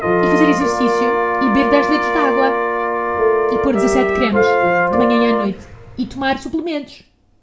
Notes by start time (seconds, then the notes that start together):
0.00 F3 F4 A4 D#5
0.59 A#3 A#4 D5
3.17 A3
3.73 G3 G4 E5
4.30 A3 F4 C5 F5
4.61 F3
4.91 A#3 D5
5.17 A#4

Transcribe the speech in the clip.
E fazer exercício. E beber 10 litros de água. E pôr 17 cremes. De manhã e à noite. E tomar suplementos.